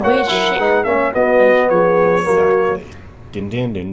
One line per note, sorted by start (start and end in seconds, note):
0.00 0.29 A#3
0.00 0.27 F#4
0.00 0.28 C#5
0.00 0.84 F#5
0.27 0.57 F#3
0.27 0.55 E4
0.27 0.56 A#4
0.56 0.84 G#3
0.56 0.85 D#4
0.56 0.84 B4
0.84 1.12 A#3
0.84 1.13 C#4
0.84 1.12 C#5
0.84 1.12 E5
1.12 2.23 B3
1.12 1.69 B3
1.12 1.68 F#4
1.12 1.69 D#5
1.69 2.25 F3
1.69 2.25 G#4
1.69 2.81 C#5
2.23 2.83 F#3
2.23 2.79 A#3
2.23 2.81 F#4